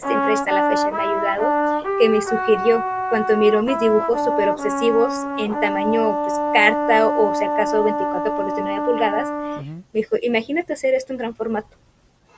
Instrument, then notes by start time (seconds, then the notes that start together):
trombone
0.03 C#4
0.47 D4
0.92 E4
1.38 D4
1.84 G4
2.26 F#4
3.67 E4
4.12 D4
4.57 C#4
5.53 D4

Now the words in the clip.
siempre hasta la fecha me ha ayudado, que me sugirió cuando miró mis dibujos súper obsesivos en tamaño pues carta o si acaso 24 por 19 pulgadas, me dijo, imagínate hacer esto en gran formato.